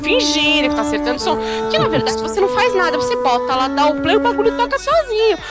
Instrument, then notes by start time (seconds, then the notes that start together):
bassoon
0.00 D4
1.18 A3
2.37 B3
3.53 C#4